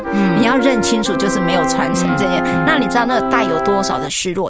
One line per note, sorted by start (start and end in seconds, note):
0.00 1.05 C#4
0.00 0.51 E4
0.00 0.53 G4
0.00 1.03 A#4
0.56 1.04 F4
1.03 2.07 E3
1.03 4.07 C4
1.03 2.06 G4
1.03 2.05 C5
2.06 3.09 F3
2.06 3.07 F4
2.06 3.08 G#4
3.07 4.07 C3
3.07 4.07 E4
3.07 4.07 G4